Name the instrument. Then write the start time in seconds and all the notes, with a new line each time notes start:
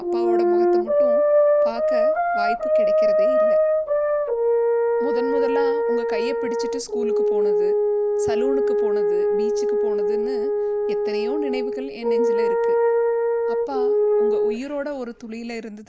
horn
0.00 F4
0.87 D5
1.75 D#5
2.15 F5
2.59 D#5
3.87 D5
4.28 A#4
6.88 G#4
12.01 A#4
13.71 G#4